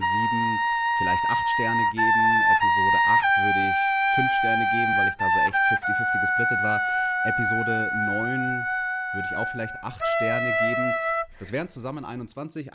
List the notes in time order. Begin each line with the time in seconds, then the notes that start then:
0.00 A#5
1.96 A5
2.60 A#5
3.21 G5
5.18 A5
5.52 G5
5.81 F#5
10.00 E5